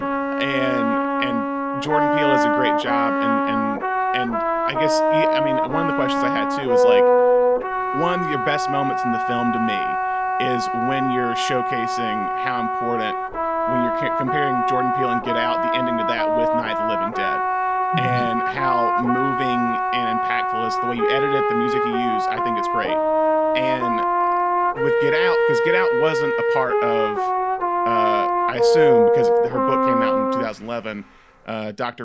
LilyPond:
\new Staff \with { instrumentName = "trombone" } { \time 4/4 \tempo 4 = 63 cis'2 d'4 cis'4 | fis'8 e'8 dis'4 cis'4 b4 | fis'1~ | fis'2 e'4 fis'4 |
e'4 dis'8 e'8 fis'4. f'8 | fis'2 gis'4 fis'8 f'8 | dis'4 f'4 ais'2 | gis'8 fis'8 f'4 ais4 c'4 | }